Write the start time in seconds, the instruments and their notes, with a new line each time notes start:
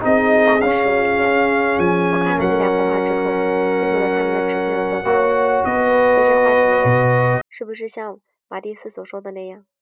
0.00 tuba C4, trombone D#4, horn G#4, trumpet D#5
0.60 tuba C#4, trombone C#4, trumpet F5
1.78 tuba F3, trumpet G#5
2.38 tuba F#3, horn A#4, trumpet F#5
5.03 tuba A#3, trombone F#4, horn C#5
5.64 tuba B3, horn B4, trumpet D#5
6.84 tuba B2